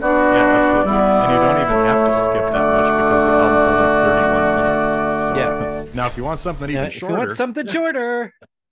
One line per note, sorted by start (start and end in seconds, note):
0.00 0.83 B3
0.00 0.86 D4
0.00 0.84 F#4
0.00 1.67 D5
0.84 1.24 G3
0.84 1.69 B3
0.84 2.51 E4
1.24 1.66 E3
1.68 2.10 A3
1.68 5.85 A3
1.68 2.51 C#5
2.11 2.53 A2
2.51 5.86 D3
2.51 5.85 F#4
2.51 5.85 D5